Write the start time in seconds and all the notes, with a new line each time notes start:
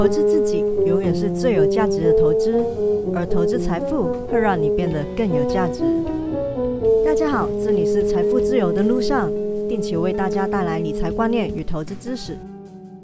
0.00 G#3
0.75 G3
1.03 F3
1.53 G3
2.02 A3
2.52 A#3
2.75 G#3
3.05 F#3
3.28 G#3
3.53 F3
3.77 C#4
4.02 B3
4.30 A#3
4.54 G#3
4.79 F#3
5.30 B3
5.79 E4
6.04 D#4
6.32 C#4
6.55 B3
6.81 A3
7.32 G#3